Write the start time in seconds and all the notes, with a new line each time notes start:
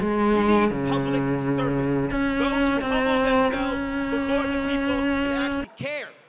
0.00 G#3
0.70 C#3
2.10 C#4
2.81 C4
3.53 C#4